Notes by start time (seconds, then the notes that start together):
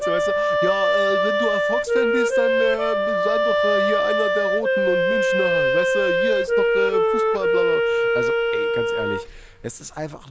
0.00 D5
1.86 A#4
2.30 C5
2.77 D5
4.62 C5
6.47 A#4
6.91 A4
7.39 A#4